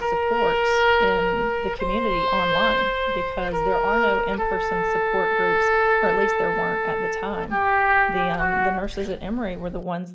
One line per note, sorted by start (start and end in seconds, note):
0.00 1.76 A#4
1.78 3.52 C5
3.52 4.37 A#4
4.37 7.46 A4
7.50 8.38 G4
8.38 8.82 F#4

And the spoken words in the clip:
support in the community online because there are no in-person support groups, or at least there weren't at the time. The um, the nurses at Emory were the ones